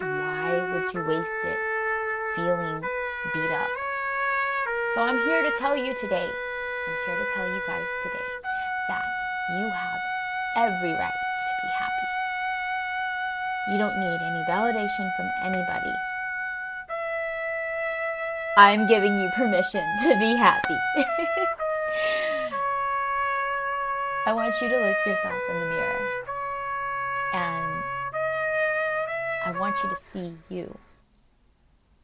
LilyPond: \new Staff \with { instrumentName = "trumpet" } { \time 4/4 \tempo 4 = 64 fis'4 a'2 b'4 | cis''4 ais'4 b'2~ | b'4 fis''2.~ | fis''1~ |
fis''2 e''2 | fis''4 gis''4 fis''8 e''8 dis''4 | cis''2 dis''4 b'4 | cis''2 dis''4 e''8 cis''8 | }